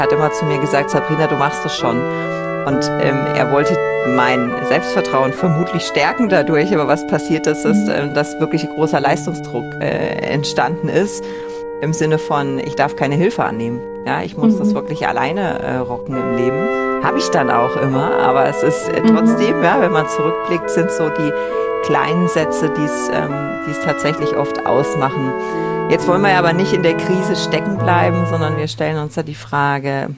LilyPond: <<
  \new Staff \with { instrumentName = "trumpet" } { \time 4/4 \tempo 4 = 67 cis''4 d''4 e''4 fis''4 | e''4 d''4 e''4 fis''4~ | fis''2. g''4~ | g''1~ |
g''2 e''4 d''4 | e''4. d''8 cis''4 b'4 | cis''4 d''4 e''4 cis''4~ | cis''4 b'2 cis''4 | }
  \new Staff \with { instrumentName = "horn" } { \time 4/4 a'2 b'8 cis''8 d''4 | cis''4 b'4 a'2~ | a'2. ais'4~ | ais'1 |
b'2 g'4 a'4 | b'4 a'8 gis'8 a'4 b'4~ | b'8 a'8 gis'8 fis'8 e'2 | fis'2 e'2 | }
  \new Staff \with { instrumentName = "trombone" } { \time 4/4 e'4 fis'4 g'4 a'4~ | a'8 g'8 fis'8 g'8 fis'8 e'8 d'4~ | d'1~ | d'1~ |
d'2 c'2 | b4 e'2.~ | e'4 d'4 cis'4. b8 | a2 gis4 e4 | }
  \new Staff \with { instrumentName = "tuba" } { \time 4/4 a8 g8 fis4 e4 d4 | a4 b4 cis'4 d'4~ | d'2 d4 g4~ | g1~ |
g2 c'4 fis4 | gis4 e4 a4 gis4 | a4 b4 cis'4 a8 gis8 | fis8 e8 d4 e4 a,4 | }
>>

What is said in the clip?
hat immer zu mir gesagt, Sabrina, du machst es schon. Und ähm, er wollte mein Selbstvertrauen vermutlich stärken dadurch, aber was passiert ist, ist, äh, dass wirklich großer Leistungsdruck äh, entstanden ist im Sinne von, ich darf keine Hilfe annehmen. Ja, ich muss mhm. das wirklich alleine äh, rocken im Leben. Habe ich dann auch immer, aber es ist äh, mhm. trotzdem, mhm. ja, wenn man zurückblickt, sind so die kleinen Sätze, die es ähm, es tatsächlich oft ausmachen. Jetzt wollen wir aber nicht in der Krise stecken bleiben, sondern wir stellen uns da die Frage,